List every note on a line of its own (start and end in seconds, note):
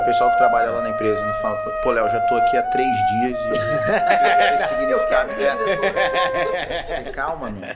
0.00 0.65 F5
0.65 1.97 D#5
1.98 2.62 F5
2.62 3.28 F#5
3.29 3.95 D#5
3.96 4.59 F5
4.59 5.25 D#5
5.26 5.92 C#5
5.94 6.60 C5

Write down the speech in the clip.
o pessoal que trabalha lá na empresa não fala, pô, Léo, já estou aqui há três dias e esse significado. É. Calma, meu.